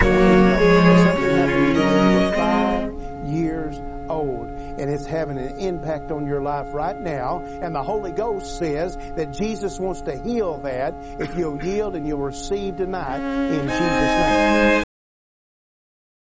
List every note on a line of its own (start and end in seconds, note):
0.00 0.58 F#3
0.00 0.58 A#3
0.00 0.58 F#4
0.00 1.73 C#5
0.58 1.16 F3
0.58 1.16 G#3
0.58 1.16 G#4
1.16 1.75 C#3
1.16 2.32 C#4
1.16 1.46 F#4
1.46 1.74 F4
1.74 2.32 F#3
1.74 2.31 A#4
1.74 2.91 D#5
2.31 2.89 G#3
2.31 2.90 C4
2.31 14.25 G#4
2.89 13.09 C#3
2.89 13.66 C#4
2.89 13.68 F5
13.10 13.68 C#4
13.66 14.26 C4
13.66 14.83 D#4
13.66 14.84 G#5
14.26 14.84 G#3
14.26 14.84 C5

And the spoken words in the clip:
I don't need to know. But something happened to you when you were five years old and it's having an impact on your life right now. And the Holy Ghost says that Jesus wants to heal that if you'll yield and you'll receive tonight in Jesus' name.